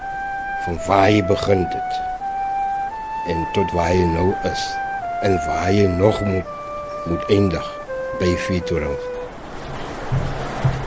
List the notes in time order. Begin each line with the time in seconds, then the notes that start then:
0.00 G5
0.75 E5
1.46 F#5
2.19 G5
2.90 A5
4.30 G5
5.01 F5
5.72 E5
6.44 D5
7.87 C5
8.59 B4